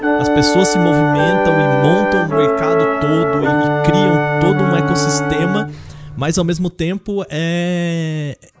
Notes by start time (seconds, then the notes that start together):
0.00 D4 A4 F#5
1.12 B4 G5
1.18 G3
2.28 A3 C#4 A4 E5
3.43 D3 D4 F#5
4.54 C#4